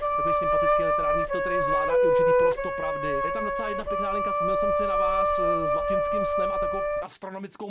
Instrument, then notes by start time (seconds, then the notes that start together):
flute
0.00 D5
1.28 C#5
1.89 B4
2.56 C#5
3.85 D5